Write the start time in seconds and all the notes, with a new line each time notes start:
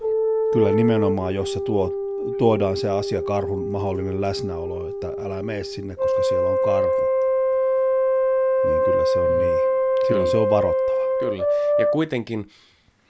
0.00 A4
1.18 G4
5.97 C5
11.38 D5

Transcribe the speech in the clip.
kyllä nimenomaan, jos se tuo, tuodaan se asia karhun mahdollinen läsnäolo, että älä mene sinne, koska siellä on karhu, niin kyllä se on niin. Silloin kyllä. se on varottava. Kyllä. Ja kuitenkin